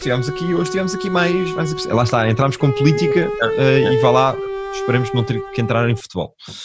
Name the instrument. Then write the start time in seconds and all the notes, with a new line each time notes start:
violin
0.01 F#4
2.59 G#4
3.41 A4
4.31 G4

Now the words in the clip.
Tivemos aqui, hoje tivemos aqui mais. mais lá está, entramos com política ah, e vá lá, esperemos não ter que entrar em futebol.